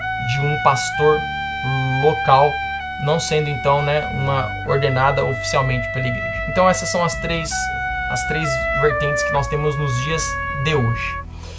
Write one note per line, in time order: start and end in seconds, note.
0.00 0.93 F#5
0.93 2.79 G5
2.79 4.67 F#5
4.67 7.49 E5
7.50 8.43 F#5
8.43 8.89 E5
8.89 9.36 D5
9.36 11.24 C#5